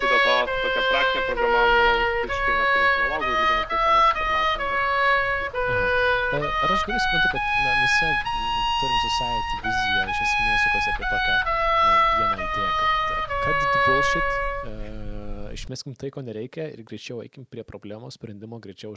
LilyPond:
\new Staff \with { instrumentName = "oboe" } { \time 4/4 \tempo 4 = 131 cis''4 c''2 ais'4~ | ais'4 cis''2 dis''4 | e''4 dis''4 cis''2 | b'2 dis''4 fis''4 |
gis''2 ais''2~ | ais''4 fis''4 gis''2 | fis''4 e''2 dis''4~ | dis''4 cis''2. | }